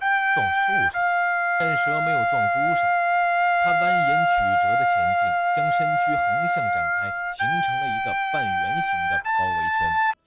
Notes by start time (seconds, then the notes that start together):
0.00 G5
0.93 F5
7.38 G5
9.24 A5